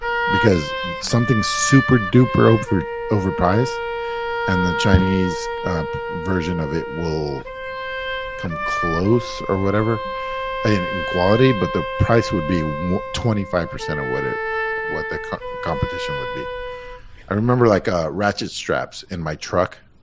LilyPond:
\new Staff \with { instrumentName = "oboe" } { \time 4/4 \tempo 4 = 113 ais'4 c''4 d''2 | c''4 ais'2.~ | ais'1~ | ais'2 c''2 |
d''4 c''2.~ | c''1~ | c''2 a'2~ | a'4 b'2. | }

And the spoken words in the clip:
because something's super duper over overpriced, and the Chinese uh, version of it will come close or whatever in, in quality, but the price would be twenty five percent of what it what the co- competition would be. I remember like uh, ratchet straps in my truck.